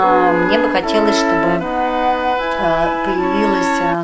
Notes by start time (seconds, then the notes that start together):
0.00 B3 D4 G#4 B4
0.81 C#4 E4 A4 E5
1.57 B3 D#4 B4 F#5
2.38 E4 G#5
3.16 C#4 C#5 A5